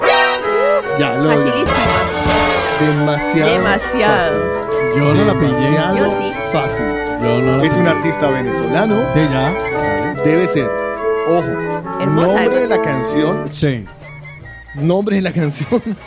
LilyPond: <<
  \new Staff \with { instrumentName = "trumpet" } { \time 4/4 \tempo 4 = 142 dis''4 e''4 fis''4 d''4 | e''4 fis''4 g''4 fis''4~ | fis''8 e''8 d''2 cis''4~ | cis''4 d''4 g''2 |
fis''4 e''4 d''4 b'4 | g''2 a''8 g''8 fis''4 | e''4 d''4 cis''4 b'4 | a'4 b'4 cis''4 d''4 | }
  \new Staff \with { instrumentName = "horn" } { \time 4/4 b'2 cis''4 b'4 | a'2.~ a'8 b'8 | cis''4 b'2 a'4~ | a'2 g'4 a'4~ |
a'4 g'4 fis'4 g'4~ | g'4 c''4 a'2 | b'2 a'4 gis'4 | fis'4 e'2 fis'4 | }
  \new Staff \with { instrumentName = "trombone" } { \time 4/4 fis'4 gis'4 fis'2 | e'4 d'4 e'4 d'4 | cis'4 fis'4 e'2~ | e'4 d'2 e'4~ |
e'8 d'4 cis'8 d'2 | c'8 d'8 e'2 d'4 | b4 e'2~ e'8 d'8 | cis'4 b4 a2 | }
  \new Staff \with { instrumentName = "tuba" } { \time 4/4 b4 gis4 ais4 b4 | cis'4 d'4 cis'4 d'4 | ais4 b8 a8 gis4 a4 | a,4 d4 b4 cis'4 |
d'4 a4 d4 g4 | e4 c4 cis'4 d'4 | gis2 a4 e4 | fis4 gis4 a4 d4 | }
>>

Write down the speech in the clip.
Ya lo ya. Facilísima. Demasiado. Demasiado. fácil. Yo no la pillé. Demasiado Yo sí. fácil. Yo no la es un pillé. artista venezolano. Sí, ya. Dale. Debe ser, ojo, Hermosa, nombre además. de la canción, Sí. nombre de la canción